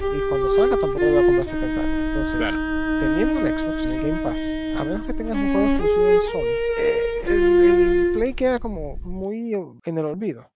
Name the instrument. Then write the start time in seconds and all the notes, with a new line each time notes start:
viola
0.00 G4
0.97 F4
1.45 D#4
5.32 C#4
5.79 G#4
6.27 A#4
7.25 F4